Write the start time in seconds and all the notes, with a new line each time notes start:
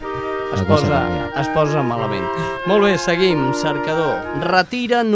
0.00 D#4 G4 A#4 D#5
0.64 D4 F4 F5
1.31 D#4 G5
1.61 F4 G#5
1.94 E4 G4 C5 A#5
2.60 F4 G#5
3.27 D4 A#4 A#5
3.90 D#4 G5
4.23 F4 G#5